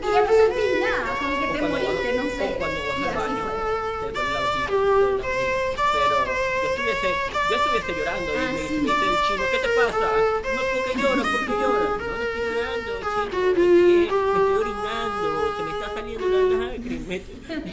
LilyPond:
\new Staff \with { instrumentName = "viola" } { \time 4/4 \tempo 4 = 115 gis'8 a'8 b'4 cis''4 b'4~ | b'4 cis''4 a'2 | d''4 g'4 c''4 d''4 | c''4 cis''4 d''4 c''4~ |
c''4 d''4 c''8 ais'8 a'4 | c''4 cis''8 dis''8 gis'4 ais'4~ | ais'4 gis'8 fis'8 f'4 g'4 | gis'2. fis'4 | }